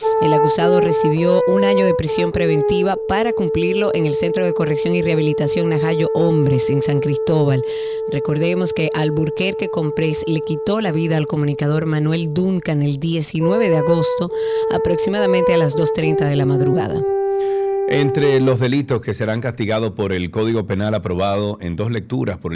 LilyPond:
\new Staff \with { instrumentName = "horn" } { \time 4/4 \tempo 4 = 103 a'4 gis'8 a'8 b'4. a'8 | gis'4 a'2.~ | a'1~ | a'1~ |
a'1~ | a'2. b'4~ | b'8 a'4. b'4 a'8 g'8 | fis'4 g'2. | }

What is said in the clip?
El acusado recibió un año de prisión preventiva para cumplirlo en el Centro de Corrección y Rehabilitación Najayo Hombres en San Cristóbal. Recordemos que Alburquerque Comprés le quitó la vida al comunicador Manuel Duncan el 19 de agosto, aproximadamente a las 2.30 de la madrugada. Entre los delitos que serán castigados por el Código Penal aprobado en dos lecturas por